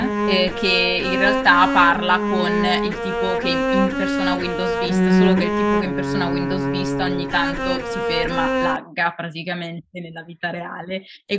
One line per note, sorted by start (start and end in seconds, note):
0.00 0.47 G#3
0.50 0.99 A#3
1.02 1.45 C4
1.45 1.94 C#4
1.94 2.91 G#3
2.94 3.42 A#3
3.42 3.90 C4
3.91 4.39 C#4
4.42 4.88 A#3
4.88 5.37 F#3
5.39 5.84 G#3
5.84 7.30 C#3
7.31 7.55 C#4
7.57 7.80 C4
7.80 8.28 A#3
8.29 8.76 C4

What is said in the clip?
eh, che in realtà parla con il tipo che impersona Windows Vista, solo che il tipo che impersona Windows Vista ogni tanto si ferma, lagga praticamente nella vita reale, e